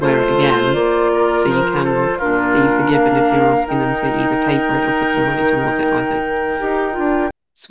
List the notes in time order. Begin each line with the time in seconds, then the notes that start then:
0.00 A3 F4 C5
0.73 A#3 D5
1.13 A#4
1.45 F3 C5
1.84 A4
2.18 A#2 D4 F4 A#4
2.89 A#3 A#4 F5
3.67 D#4 G5
5.13 D#3
6.59 D#4 G4
6.92 D4 F4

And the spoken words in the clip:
wear it again. So you can be forgiven if you're asking them to either pay for it or put some money towards it, I think. That's